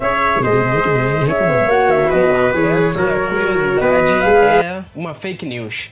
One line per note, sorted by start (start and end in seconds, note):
0.00 0.39 C#4
0.00 1.70 G#4
0.00 0.43 C#5
0.00 0.42 E5
0.42 1.28 G#3
0.42 1.27 C5
0.42 1.27 D#5
1.27 1.47 C#4
1.27 2.09 C#5
1.27 1.70 E5
1.47 1.66 B3
1.66 2.08 A#3
1.66 2.52 F#4
1.66 1.90 F#5
1.90 2.11 E5
2.09 2.53 B3
2.09 2.93 B4
2.09 2.53 D#5
2.52 2.96 E3
2.52 2.95 G#4
2.52 3.80 C#5
2.96 3.79 F#3
2.96 4.23 F#4
2.96 3.80 A#4
3.79 4.21 B3
3.79 4.62 B4
3.79 4.21 D#5
4.21 4.62 G#3
4.21 4.62 G#4
4.21 4.62 F5